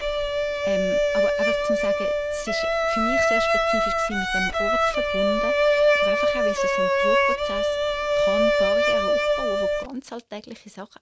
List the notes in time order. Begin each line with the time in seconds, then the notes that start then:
0.00 D5
2.46 E5
4.10 F#5
4.53 E5
4.93 D5
6.56 C#5
7.37 D5